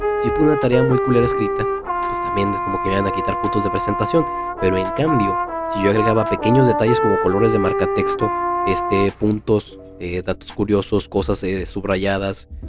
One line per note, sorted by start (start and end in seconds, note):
0.00 0.68 G#4
0.71 0.90 A#4
0.90 1.81 G4
1.85 4.57 F4
4.57 5.02 E4
5.06 5.48 F4
5.48 5.93 E4
5.94 6.16 F4
6.16 6.39 E4
6.39 6.85 D4
6.86 7.29 A4
7.29 8.19 G4
8.19 9.10 F4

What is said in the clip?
si yo pongo una tarea muy culera escrita, pues también es como que me van a quitar puntos de presentación. Pero en cambio, si yo agregaba pequeños detalles como colores de marca texto, este, puntos, eh, datos curiosos, cosas eh, subrayadas